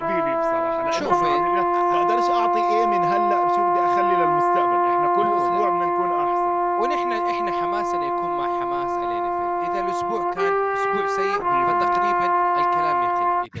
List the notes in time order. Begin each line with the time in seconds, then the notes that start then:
0.00 E4
1.08 F4
10.36 G4
11.40 F4